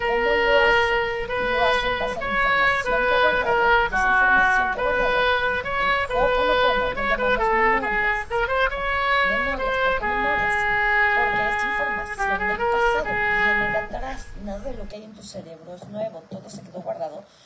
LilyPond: \new Staff \with { instrumentName = "oboe" } { \time 4/4 \tempo 4 = 138 ais'2. b'4~ | b'4 cis''4. b'4. | ais'4 fis'2 b'4~ | b'4 cis''4 b'2 |
cis''8 b'8 a'4 gis'4 ais'8 c''8 | cis''2 c''4 gis'4~ | gis'1 | g'8 gis'8 ais'4 gis'2 | }